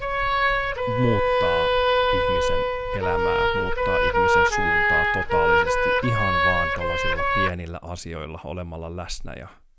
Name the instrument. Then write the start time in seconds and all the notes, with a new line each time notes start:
oboe
0.00 C#5
0.76 B4
3.00 A#4
3.76 B4
4.13 A#4
4.50 G#4
5.29 A#4
5.65 B4
6.02 C#5
6.79 C5
7.16 C#5